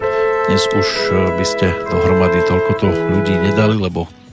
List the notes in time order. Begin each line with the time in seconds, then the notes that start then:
0.00 A3 A4 C5 E5
0.93 G#3 E4 B4
1.85 A3 A4 C5
2.81 E3 G#4 B4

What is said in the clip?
Dnes už e, by ste dohromady toľkoto ľudí nedali, lebo